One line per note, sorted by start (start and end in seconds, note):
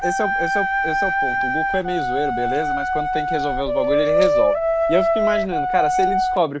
0.00 1.82 G5
1.82 3.64 F#5
3.64 4.54 D5
4.54 5.45 E5
5.48 6.37 F#5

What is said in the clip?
esse, é o, esse, é o, esse é o ponto. O Goku é meio zoeiro, beleza? Mas quando tem que resolver os bagulhos, ele resolve. E eu fico imaginando, cara, se ele descobre